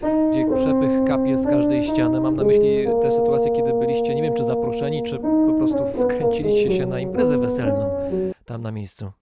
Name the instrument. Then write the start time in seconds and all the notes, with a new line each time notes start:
tuba
0.02 D#4
0.50 C4
1.44 D4
1.87 D#4
2.39 G#3
2.85 A#3
5.23 D#4
5.70 C#4
5.97 B3
6.21 A#3
6.42 G#3
6.67 F#3
7.15 B3
7.63 C#4
8.10 F#3